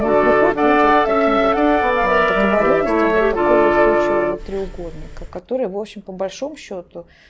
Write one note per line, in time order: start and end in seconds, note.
0.00 0.53 D3
0.00 0.54 F#4
0.00 0.54 A4
0.00 0.51 D5
0.54 1.05 D4
0.54 2.07 A4
0.54 1.08 D5
0.54 1.05 F#5
1.05 1.55 C#4
1.05 1.53 E5
1.05 1.55 E5
1.53 1.81 D4
1.53 2.84 D5
1.53 1.91 F#5
1.81 2.32 B3
1.96 2.07 F5
2.07 2.58 A#4
2.07 3.35 E5
2.34 2.58 G3
2.58 2.83 E3
2.58 2.85 G4
2.84 3.35 A3
2.84 3.11 E4
2.84 3.34 C#5
3.12 3.21 A4
3.21 3.34 G4
3.34 4.38 D3
3.34 4.37 F4
3.34 4.37 A4
3.34 4.39 D5